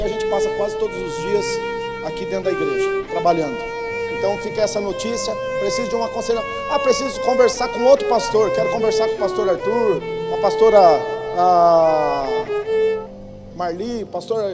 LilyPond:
\new Staff \with { instrumentName = "violin" } { \time 4/4 \tempo 4 = 147 a'2 ais'2~ | ais'2 g'4. a'8 | ais'1 | c''2.~ c''8 cis''8~ |
cis''4. c''4 ais'4 gis'8 | ais'8 c''4 a'4 fis'4 b'8~ | b'8 a'2.~ a'8~ | a'4 b'4 a'8 gis'8 a'4 | }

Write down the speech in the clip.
a gente passa quase todos os dias aqui dentro da igreja, trabalhando. Então fica essa notícia. Preciso de um aconselhamento. Ah, preciso conversar com outro pastor. Quero conversar com o pastor Arthur, com a pastora a Marli, pastor